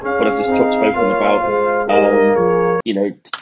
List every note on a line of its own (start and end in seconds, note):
0.00 0.48 C#4
0.00 0.46 C#4
0.00 0.94 G#4
0.00 1.88 F5
0.46 0.92 C4
0.46 0.93 D#4
0.93 1.42 A#3
0.93 1.87 F4
0.93 1.41 C#5
1.41 1.92 G#3
1.41 1.88 C5
1.88 2.36 G3
1.88 2.80 A#3
1.88 2.32 A#4
1.88 2.35 D#5
2.32 2.80 F3
2.32 2.79 G#4
2.32 2.80 C#5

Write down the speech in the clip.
What I've just spoken about, um, you know,